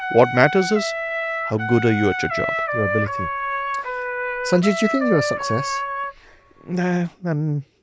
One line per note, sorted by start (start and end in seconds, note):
0.00 0.75 F#5
0.75 1.52 E5
1.58 2.30 F#5
2.30 2.67 E5
2.67 3.06 D5
3.06 3.83 C#5
3.84 4.60 B4
4.62 5.00 E5
5.00 5.37 D5
5.37 6.14 C#5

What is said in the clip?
What matters is how good are you at your job. your ability. Sanjay, do you think you're a success? Nah, um,